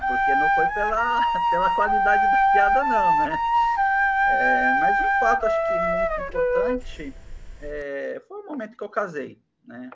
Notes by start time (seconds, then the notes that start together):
0.00 G5
0.68 G#5
0.96 A#5
1.86 G5
2.80 A5
3.29 A#5
3.76 G5
5.40 E5
6.09 D#5
6.17 C#5
6.33 B4